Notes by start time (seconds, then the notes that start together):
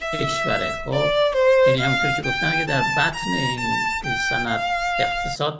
0.00 E5
0.92 D5
1.33 C5
1.77 F5
2.23 G5
2.67 A5
3.13 A#5
3.57 A5
4.03 G5
4.46 F5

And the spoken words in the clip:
کشوره خب؟ یعنی همینطور که گفتن اگه در بطن این, این سند اقتصاد